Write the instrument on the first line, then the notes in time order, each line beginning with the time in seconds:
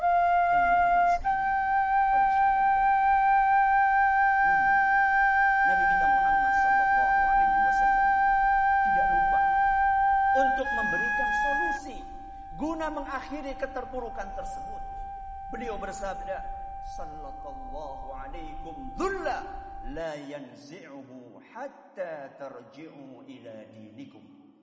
flute
0.00 F5
1.23 G5
10.62 G#5
11.76 G5